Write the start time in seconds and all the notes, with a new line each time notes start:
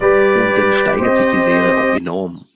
0.00 G3 G4 B4 D5
0.98 C4 C5 D#5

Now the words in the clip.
und dann steigert sich die Serie auch enorm.